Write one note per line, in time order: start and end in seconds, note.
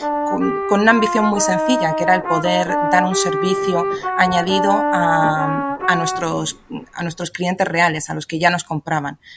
0.00 0.40 D4
0.40 0.84 G4
0.88 1.33 F4
1.35 2.24 D#4
2.24 2.44 F4
2.44 2.66 D#4
2.67 3.10 D4
3.10 3.99 G4
4.02 4.47 F#4
4.47 5.35 D4
5.35 5.79 C#4
5.80 6.25 F#4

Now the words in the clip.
con, una ambición muy sencilla, que era el poder dar un servicio añadido a, nuestros, a nuestros clientes reales, a los que ya nos compraban,